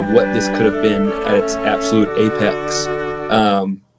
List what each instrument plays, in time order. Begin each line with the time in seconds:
0.00 cello G3 D4, clarinet B4, flute G5
0.70 cello A3, clarinet A4, flute E5
1.04 cello C#4, flute D5
1.22 cello B3
1.39 cello C#4, flute E5
2.04 cello D3 F#4, flute D5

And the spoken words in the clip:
what this could have been at its absolute apex. Um,